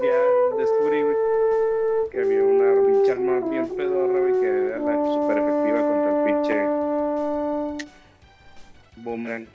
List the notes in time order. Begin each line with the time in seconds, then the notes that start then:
0.00 B4
0.51 A4
2.13 G4
3.16 F#4
3.41 E4
3.69 F#4
4.74 D4